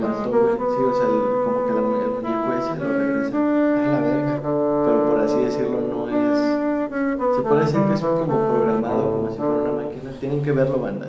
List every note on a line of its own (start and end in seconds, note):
0.00 0.28 G#3
0.31 0.57 A#3
0.57 2.22 B3
2.22 2.77 E4
2.78 3.31 C#4
3.31 4.41 D4
4.42 6.07 D3
6.09 6.89 D4
6.89 7.17 C#4
7.18 7.43 B3
7.43 7.70 A3
7.73 8.00 G3
8.00 8.27 E3
8.27 8.82 A3
8.84 9.37 A2
9.37 9.92 D3